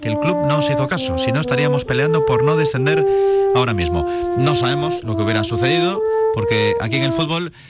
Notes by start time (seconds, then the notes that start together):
0.00 D4
0.94 C4
1.39 B3
1.86 A4
2.74 G4
3.65 F4
5.02 E4
5.48 F4
5.93 A4
6.37 A#4
6.83 E4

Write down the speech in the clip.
que el club no os hizo caso, si no estaríamos peleando por no descender ahora mismo. No sabemos lo que hubiera sucedido, porque aquí en el fútbol